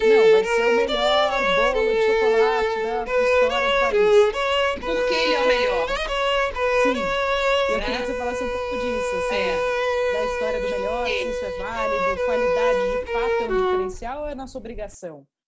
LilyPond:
\new Staff \with { instrumentName = "violin" } { \time 4/4 \tempo 4 = 138 a'4 ais'4 d''4 cis''4 | a'2. b'4 | cis''4 gis'4 cis''4 b'4~ | b'4. cis''16 dis''16 cis''4 b'4 |
cis''2 b'2~ | b'1~ | b'2. cis''4 | b'2 ais'4 fis'4 | }